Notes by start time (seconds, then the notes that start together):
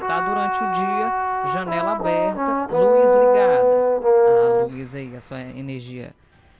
0.00 F#4
1.66 E4
2.02 D#4
2.35 C#4
2.70 B3
4.01 A#3